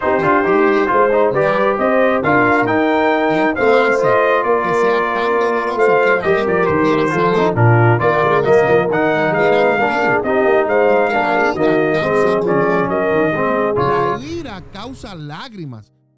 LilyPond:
<<
  \new Staff \with { instrumentName = "trumpet" } { \time 4/4 \tempo 4 = 135 c''2. d''4 | dis''4 f''4 g''2 | f''4 dis''4 d''2~ | d''4 f''4 dis''8 d''8 c''4~ |
c''4 ais'4 d''4 dis''4 | fis''4 f''2 dis''4 | f''2 dis''2 | d''4 dis''2 cis''4 | }
  \new Staff \with { instrumentName = "horn" } { \time 4/4 g'2 c''4 b'4 | c''4 ais'2. | c''2 ais'2~ | ais'4 c''4 ais'2 |
a'4 f'4 ais'2~ | ais'4 b'4 ais'8 gis'8 g'4 | c''4 ais'8 gis'8 fis'4 gis'4~ | gis'4 ais'4 gis'2 | }
  \new Staff \with { instrumentName = "trombone" } { \time 4/4 dis'8 f'8 g'4 f'8 dis'8 g'4~ | g'4 f'4 dis'2 | c'4 f'2.~ | f'2 g'2 |
f'8 dis'8 d'4 f'4 ais4 | dis'2 d'4 dis'4~ | dis'4 d'4 ais4 c'4 | cis'2 c'4 f'4 | }
  \new Staff \with { instrumentName = "tuba" } { \time 4/4 c'8 d'8 dis'4 gis4 g4 | c'4 d'4 dis'2 | a2 ais2~ | ais4 a4 g8 f8 dis4 |
f4 ais,4 ais8 gis8 fis8 f8 | dis4 gis4 ais4 c'8 ais8 | gis4 ais4 dis4 gis8 fis8 | f4 fis8 dis8 gis4 cis4 | }
>>